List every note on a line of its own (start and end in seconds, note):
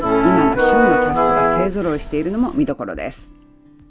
0.00 0.55 A2
0.00 0.58 C#4
0.00 0.56 E4
0.00 0.54 A4
0.54 1.11 D#3
0.54 1.69 B3
0.54 1.11 F#4
0.54 1.10 B4
1.11 1.67 E3
1.11 1.70 E4
1.11 1.71 G#4